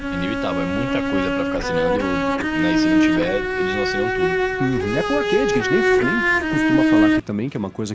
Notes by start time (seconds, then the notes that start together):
0.00 C#4
1.61 B3
2.00 C#4
2.41 D#4
3.23 F#4
4.80 G#4
5.60 F#4
6.02 F4
6.41 D#4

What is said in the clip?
É inevitável. É muita coisa para ficar assinando né? E se não tiver, eles não assinam tudo. Uhum. Apple Arcade, que a gente nem, nem costuma falar aqui também, que é uma coisa